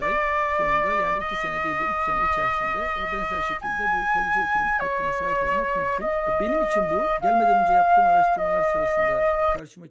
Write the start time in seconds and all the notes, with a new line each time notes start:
0.00 D5
1.19 D#5
3.61 G#5
4.79 C#5
6.00 D#5
7.20 F5
8.37 D#5